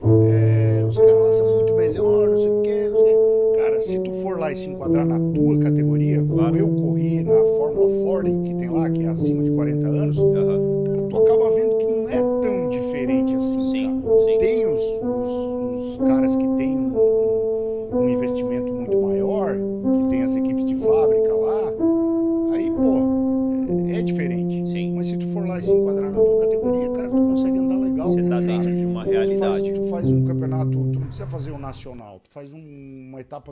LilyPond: \new Staff \with { instrumentName = "tuba" } { \time 4/4 \tempo 4 = 62 a,4 a4 gis4 a4 | fis4 e8 d4 e4 a8 | g8 f8 e8 d4 g4 a8~ | a8 b4 c'4 a4 b8~ |
b8 c'4 a4 b4 g8~ | g8 c'4 a4 e'4 c'8~ | c'8 f2 g8 a8 b8 | c'4 f4 g4 c4 | }